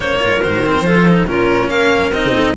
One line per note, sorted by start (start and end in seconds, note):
0.00 0.42 A#3
0.00 0.19 C#4
0.00 0.21 C5
0.00 0.41 C#5
0.19 0.40 F4
0.19 0.85 A#4
0.41 0.81 D#3
0.41 0.65 F#4
0.41 1.27 C5
0.66 0.86 C4
0.81 1.24 F3
0.81 1.07 F4
0.81 1.28 A4
1.08 1.27 D#4
1.27 1.69 A#2
1.27 2.12 C#4
1.27 1.69 F4
1.27 1.69 A#4
1.69 2.11 A#3
1.69 2.33 A#4
1.69 2.12 F5
2.11 2.54 C4
2.11 2.54 D#4
2.11 2.54 D#5
2.33 2.54 A4